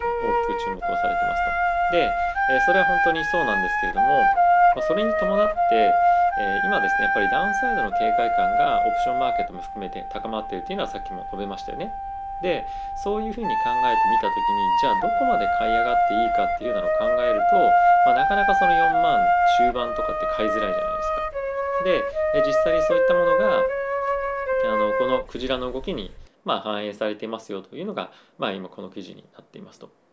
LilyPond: \new Staff \with { instrumentName = "flute" } { \time 4/4 \tempo 4 = 76 ais'4 f''2 g''4 | gis''4 g''8 f''8 dis''4 f''4 | g''2 f''2 | g''1~ |
g''4 a''4 ais''4 f''4~ | f''4 dis''4 f''4 g''4 | f''4 dis''2 cis''4 | dis''4 c''4 cis''4 c''4 | }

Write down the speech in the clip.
大きく注目をされてますと。で、えー、それは本当にそうなんですけれどもまそれに伴って、え今ですねやっぱりダウンサイドの警戒感がオプションマーケットも含めて高まっているというのはさっきも述べましたよね。でそういうふうに考えてみた時にじゃあどこまで買い上がっていいかっていうのを考えると、まあ、なかなかその4万中盤とかって買いづらいじゃないですか。で実際にそういったものがあのこのクジラの動きにまあ反映されていますよというのが、まあ、今この記事になっていますと。